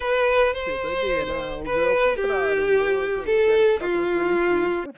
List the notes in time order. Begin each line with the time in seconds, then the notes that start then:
0.00 B4
0.53 C5
1.65 B4
2.16 G4
3.26 A4
3.81 F4